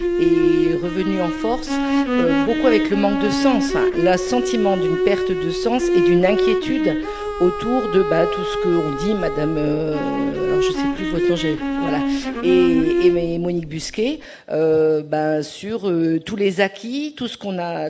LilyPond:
\new Staff \with { instrumentName = "viola" } { \time 4/4 \tempo 4 = 145 f'2 dis'2 | cis'4 b8 cis'8 dis'4 cis'4~ | cis'4 fis'8 f'8 fis'2~ | fis'2 f'4 fis'4 |
dis'4 gis'2.~ | gis'1 | cis'4 fis'4 cis'8 dis'8 f'8 dis'8 | cis'4. c'16 ais16 c'4 f'4 | }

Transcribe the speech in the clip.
est revenue en force, euh, beaucoup avec le manque de sens, hein, le sentiment d'une perte de sens et d'une inquiétude autour de bah, tout ce qu'on dit, Madame, euh, alors je sais plus votre nom, voilà, et, et, Monique Busquet, euh, bah, sur euh, tous les acquis, tout ce qu'on a,